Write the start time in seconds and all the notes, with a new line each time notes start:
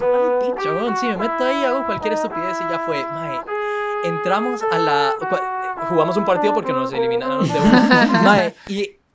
0.00 B3
0.57 G4
0.87 F#4
1.18 E4
2.01 D#4
2.31 E4
3.47 G#4
4.60 A4
5.20 F#4
5.77 E4
6.33 D4
6.63 C4
6.94 A#3
7.20 C4
7.47 D4
7.94 D#4
8.08 F4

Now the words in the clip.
Vale, picha, weón, sí, me meto ahí, hago cualquier estupidez y ya fue. Mae, entramos a la... cua- Jugamos un partido porque nos eliminaron de uno. Mae, y